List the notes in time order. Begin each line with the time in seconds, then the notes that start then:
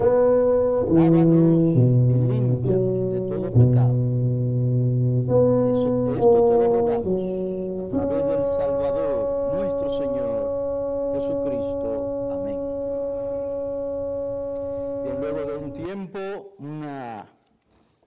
0.00 B3
0.88 E3
1.74 B2
2.65 F#3
3.54 B2
5.27 B3
6.18 A#3
7.03 F#3
7.92 C#4